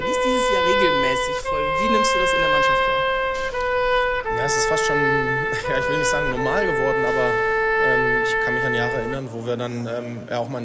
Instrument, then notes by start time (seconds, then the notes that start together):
oboe
0.00 B4
1.44 C5
3.52 B4
4.24 A4
5.63 B4
6.35 A4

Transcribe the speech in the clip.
Die ist dieses Jahr regelmäßig voll. Wie nimmst du das in der Mannschaft wahr? Ja, es ist fast schon, ja, ich will nicht sagen normal geworden, aber ähm, ich kann mich an Jahre erinnern, wo wir dann ähm, ja, auch mal in